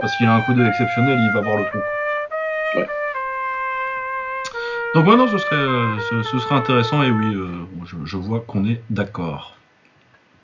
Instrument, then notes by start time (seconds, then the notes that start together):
trumpet
0.00 G5
0.57 F5
1.42 D#5
1.71 D5
2.30 D#5
2.87 D5
3.14 C5
4.53 A#4
5.12 D5
5.67 C5
5.96 A#4
6.24 A4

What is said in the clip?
Parce qu'il a un coup d'œil exceptionnel, il va voir le trou. Ouais. Donc maintenant, ce serait, ce, serait intéressant et oui, euh, je, vois qu'on est d'accord.